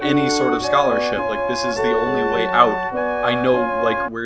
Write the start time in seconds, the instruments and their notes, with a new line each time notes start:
0.00 tuba D4, trombone F#4, horn A4, trumpet F#5
0.59 tuba C#4, horn D5, trumpet G#5
0.85 tuba B3
1.16 tuba C#4, trombone F4, horn C#5
1.75 tuba A3, trombone F#4, trumpet A5
2.05 tuba G#3
2.32 tuba F#3
2.91 tuba B3, horn D5, trumpet G#5
3.50 tuba C#4, trombone F4, horn C#5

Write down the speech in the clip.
any sort of scholarship. Like this is the only way out. I know like where